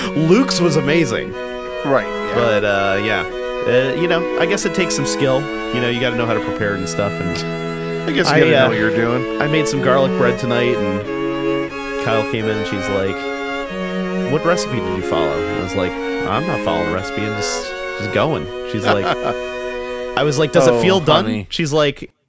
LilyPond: <<
  \new Staff \with { instrumentName = "violin" } { \time 4/4 \tempo 4 = 91 cis''2 dis''4 e''4 | fis''4 dis''4 b'4 e''8 fis''8~ | fis''4. e''2~ e''8~ | e''8. b'4 cis''4 dis''4~ dis''16~ |
dis''8. cis''4 gis''4 fis''4 f''16~ | f''8. dis''2 f''4~ f''16~ | f''16 fis''8 gis''8 fis''8 f''4 fis''4 dis''16~ | dis''1 | }
  \new Staff \with { instrumentName = "violin" } { \time 4/4 ais'2 b'2 | cis''4 b'4 fis'4 b'4 | cis''4 b'4 gis'2~ | gis'4.~ gis'16 a'4. cis''8 c''16~ |
c''8. gis'4 cis''4 dis''4 cis''16~ | cis''4.~ cis''16 c''8 ais'8 gis'4 ais'16~ | ais'8. c''4 cis''2~ cis''16 | b'1 | }
  \new Staff \with { instrumentName = "viola" } { \time 4/4 fis'2. gis'4 | fis'2 dis'4 e'4~ | e'4 dis'4 b2~ | b8. e'2 fis'8 a'8 gis'16~ |
gis'8. e'4 gis'4 a'8 gis'8.~ | gis'8. ais'4 gis'8 fis'8 f'8 dis'8 cis'16~ | cis'8. dis'4 gis'4 fis'4~ fis'16~ | fis'1 | }
  \new Staff \with { instrumentName = "cello" } { \time 4/4 fis2 b8 ais8 gis4 | ais4 b4. a8 gis4 | a4 b4 e2~ | e4.~ e16 a4 fis4 gis16~ |
gis8. cis4 cis'4 c'4 cis'16~ | cis'8. fis4 gis4 cis'8 c'8 ais16~ | ais8. gis4 cis'8 b8 ais4~ ais16 | b1 | }
>>